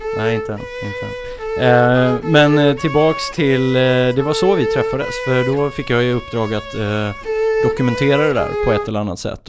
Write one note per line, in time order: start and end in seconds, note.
0.00 0.56 A4
0.56 1.38 B4
1.38 1.93 A4
1.94 2.21 G#4
2.22 2.77 A4
2.77 3.32 C#5
3.36 4.17 B4
4.17 4.98 A4
4.98 5.54 B4
5.57 7.23 C#5
7.24 7.76 A4
7.76 8.32 B4
8.35 8.87 G#4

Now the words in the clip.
Nej, inte än. Inte än. Eh, men eh, tillbaks till, eh, det var så vi träffades. För då fick jag i uppdrag att dokumentera det där på ett eller annat sätt.